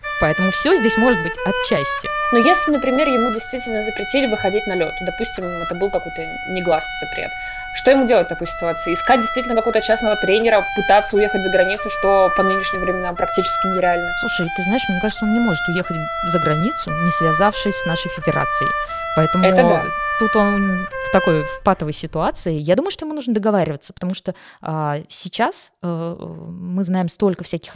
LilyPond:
\new Staff \with { instrumentName = "oboe" } { \time 4/4 \tempo 4 = 89 d''4 a'4 b'8 cis''8 d''4 | e''4 fis''2. | e''8 fis''2.~ fis''8~ | fis''8 e''2 fis''4 g''8~ |
g''8 fis''4 d''2 e''8~ | e''8 f''4 g''4 f''4 e''8~ | e''4 d''4 c''4 d''4 | e''4 d''2 c''4 | }